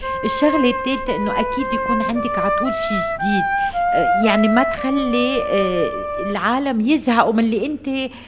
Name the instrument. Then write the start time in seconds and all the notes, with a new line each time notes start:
flute
0.01 C5
1.06 B4
1.58 C5
2.14 D5
2.64 E5
3.18 G5
3.73 F5
4.23 E5
4.76 D5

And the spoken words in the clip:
الشغلة الثالثه انه أكيد يكون عندك على طول شيء جديد. آه، يعني ما تخلي آه، العالم يزهقوا من اللي انت